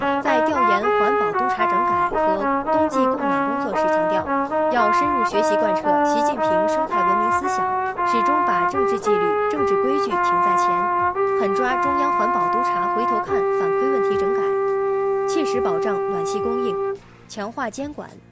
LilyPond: \new Staff \with { instrumentName = "trombone" } { \time 4/4 \tempo 4 = 113 cis'8 dis'8 f'8 gis'4 fis'8 f'4 | dis'8 cis'8 dis'8 c'8 cis'4 dis'4 | cis'8 dis'8 f'4 dis'4 d'4 | dis'4 f'4 fis'4 f'4~ |
f'8 g'8 gis'4 g'4 f'4~ | f'4 g'4 f'2~ | f'4 g'2.~ | g'1 | }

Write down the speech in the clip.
在调研环保督查整改和冬季供暖工作时强调，要深入学习贯彻习近平生态文明思想，始终把政治纪律、政治规矩挺在前，狠抓中央环保督查回头看反馈问题整改，切实保障暖气供应，强化监管，